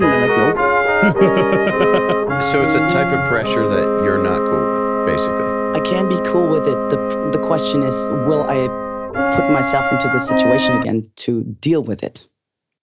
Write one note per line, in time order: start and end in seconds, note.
0.00 0.57 G#3
0.00 0.27 G#4
0.00 0.26 B4
0.00 0.57 D#5
0.26 0.55 F#4
0.26 0.55 A#4
0.55 1.13 C#4
0.55 0.84 F4
0.55 1.14 G#4
0.55 1.14 F5
0.86 1.15 D#4
1.13 1.70 G3
1.13 1.68 C#4
1.13 1.71 A#4
1.13 2.28 D#5
1.68 2.28 G#3
1.68 2.26 C4
1.68 10.85 G#4
2.28 2.57 C#3
2.28 3.42 C#4
2.28 3.41 F5
2.58 2.85 D#3
2.85 3.14 F3
3.14 3.41 C#3
3.41 9.13 G#3
3.41 9.13 C4
3.41 9.13 D#5
9.13 10.27 C#4
9.13 10.28 C#4
9.13 10.26 F5
10.26 10.85 C4
10.26 10.84 D#4
10.26 10.84 D#5